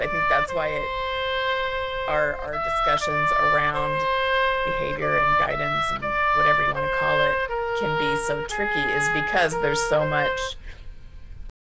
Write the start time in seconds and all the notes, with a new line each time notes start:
0.00 D5
0.48 C5
2.52 E5
3.00 D5
3.73 C5
5.01 D5
5.48 E5
6.01 D5
6.75 C5
7.49 A#4
8.49 G#4
9.51 A#4
9.99 C5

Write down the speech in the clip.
I think that's why it our our discussions around behavior and guidance and whatever you want to call it can be so tricky is because there's so much